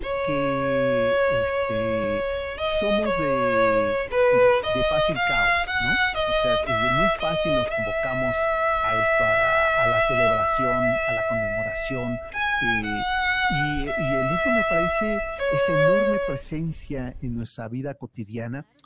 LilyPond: \new Staff \with { instrumentName = "violin" } { \time 4/4 \tempo 4 = 117 cis''1~ | cis''4 dis''4 cis''2 | b'4 dis''4 f''4 fis''4 | dis''4 e''4 dis''4 e''4~ |
e''1~ | e''1 | gis''4 fis''2 e''4~ | e''2 cis''2 | }